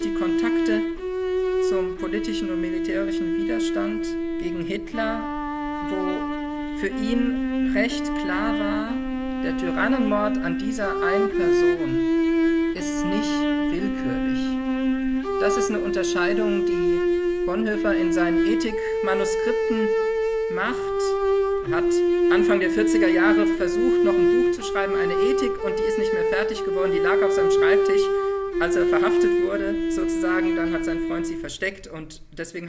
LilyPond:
\new Staff \with { instrumentName = "viola" } { \time 4/4 \tempo 4 = 61 e'4 fis'4 e'2~ | e'4 d'2 c'4 | d'4 c'2 g'8 f'8 | e'4 d'4 c'4. g'8 |
f'2 e'4 a'4~ | a'4 g'4 f'4 e'4 | f'4 g'4 a'4 g'4~ | g'4 f'4 e'2 | }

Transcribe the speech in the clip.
die Kontakte zum politischen und militärischen Widerstand gegen Hitler, wo für ihn recht klar war, der Tyrannenmord an dieser einen Person ist nicht willkürlich. Das ist eine Unterscheidung, die Bonhoeffer in seinen Ethikmanuskripten macht. Er hat Anfang der 40er Jahre versucht, noch ein Buch zu schreiben, eine Ethik, und die ist nicht mehr fertig geworden. Die lag auf seinem Schreibtisch als er verhaftet wurde, sozusagen, dann hat sein Freund sie versteckt und deswegen